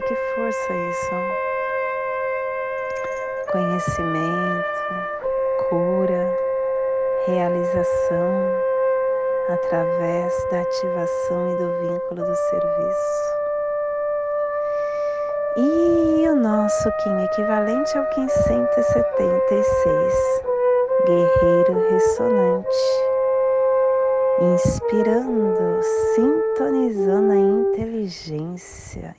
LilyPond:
\new Staff \with { instrumentName = "horn" } { \time 4/4 \tempo 4 = 69 c''1 | d''2 c''2~ | c''1~ | c''2 d''2~ |
d''2. dis''4~ | dis''4 d''4 c''4. b'8 | c''4 a'8 b'8 c''2~ | c''8 ais'8 a'2 g'4 | }